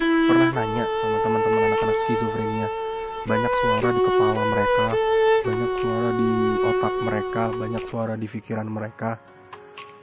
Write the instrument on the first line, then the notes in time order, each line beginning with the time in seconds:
violin
0.00 E4
0.54 A4
3.28 B4
3.82 F#4
4.35 B4
4.91 A4
5.44 F#4